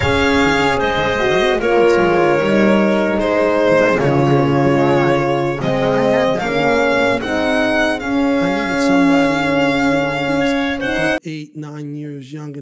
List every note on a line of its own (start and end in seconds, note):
0.00 0.81 C#4
0.00 1.19 G#4
0.00 0.78 C#5
0.00 0.79 F5
0.78 1.59 G#3
0.78 1.58 C5
0.78 1.60 D#5
1.19 1.59 F#4
1.59 1.99 A#3
1.59 2.39 F4
1.59 3.19 A#4
1.59 3.19 C#5
2.00 2.39 G#3
2.39 3.17 G3
2.39 4.00 D#4
3.17 3.97 G#3
3.17 10.38 G#4
3.17 3.99 C5
3.99 5.59 C#3
3.99 5.59 F4
3.99 5.61 C#5
5.59 6.41 G#3
5.59 6.39 C4
5.59 6.39 D#5
6.39 7.21 A#3
6.39 7.20 C#4
6.39 7.19 F5
7.20 8.01 C4
7.20 8.00 D#4
7.20 7.99 F#5
7.99 10.81 C#4
7.99 11.18 C#4
7.99 10.79 F5
10.38 10.79 C#5
10.79 11.18 D#4
10.79 11.18 C5
10.79 11.18 F#5